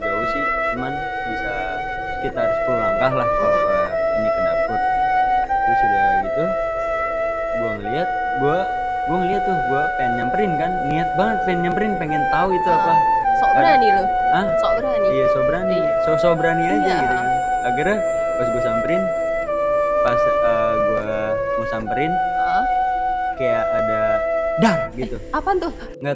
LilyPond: \new Staff \with { instrumentName = "flute" } { \time 4/4 \tempo 4 = 77 e''4 fis''2 e''4 | d''4 e''4 fis''4 g''4 | e''2 fis''2~ | fis''2.~ fis''8 g''8 |
a''4 g''4 fis''8 e''8 d''4 | e''4 fis''2 e''4~ | e''4 d''2 cis''4 | fis''2 e''2 | }